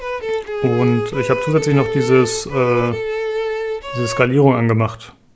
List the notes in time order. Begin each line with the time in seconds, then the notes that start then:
0.00 B4
0.21 A4
0.46 G#4
1.12 B4
1.54 A4
2.49 B4
2.91 A4
3.81 C#5